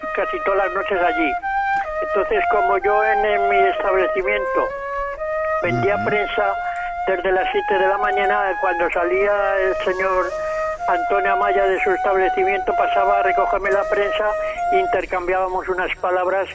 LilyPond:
\new Staff \with { instrumentName = "flute" } { \time 4/4 \tempo 4 = 128 dis''2 f''4 g''4 | dis''4 f''4 g''4 f''4 | dis''4 c''4 cis''4 dis''4 | f''2.~ f''8 fis''8 |
gis''4 fis''4 gis''4 dis''4~ | dis''4 cis''4 dis''4 f''4~ | f''4 fis''2 f''4~ | f''4 dis''2 f''4 | }